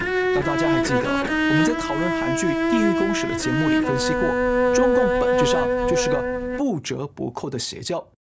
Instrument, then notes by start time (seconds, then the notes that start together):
cello
0.00 F#4
0.42 E4
0.87 B3
1.04 C#4
1.28 D#4
1.70 E4
3.41 D#4
3.83 B3